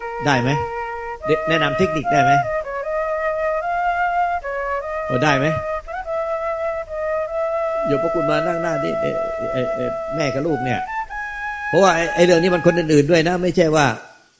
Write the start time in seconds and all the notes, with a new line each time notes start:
0.00 A#4
1.20 D#5
2.03 F5
2.42 D#5
2.63 C#5
2.83 D#5
3.61 F5
4.41 C#5
4.80 D#5
5.86 E5
5.92 F#5
6.04 E5
6.86 D#5
7.27 E5
10.47 F#5
10.85 A5
11.09 G#5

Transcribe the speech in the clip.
ได้ไหมแนะนำเทคนิคได้ไหมพอได้ไหมโยปกุลมานั่งหน้านี่แม่กับลูกเนี่ยเพราะว่าไอ้เรื่องนี้มันคนอื่นๆด้วยนะ ไม่ใช่ว่า